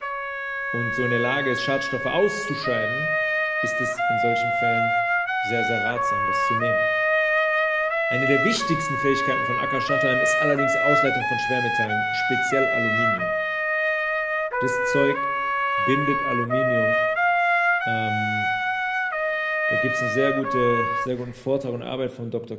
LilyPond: \new Staff \with { instrumentName = "trumpet" } { \time 4/4 \tempo 4 = 91 cis''1 | dis''2 f''2 | fis''4 cis''4 dis''2 | e''4 cis''2 dis''4 |
e''8. fis''16 gis''4 fis''4 e''4 | dis''2 b'4 cis''4~ | cis''4 dis''4 f''4 fis''4~ | fis''4 dis''2 cis''4 | }